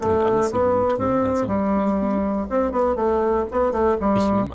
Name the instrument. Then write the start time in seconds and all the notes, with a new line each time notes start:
bassoon
0.00 A3
0.51 B3
0.98 C4
1.47 G3
2.49 C4
2.71 B3
2.95 A3
3.51 B3
3.72 A3
4.00 G3